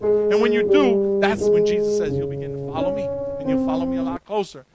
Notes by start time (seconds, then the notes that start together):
0.01 G#3
0.67 G3
1.39 G#3
2.07 C#3
2.77 C#4
3.44 C4